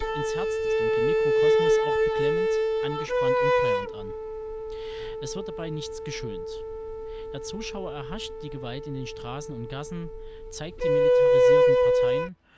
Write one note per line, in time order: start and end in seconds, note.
0.00 3.08 A4
3.08 3.85 B4
3.85 10.77 A4
10.80 12.29 B4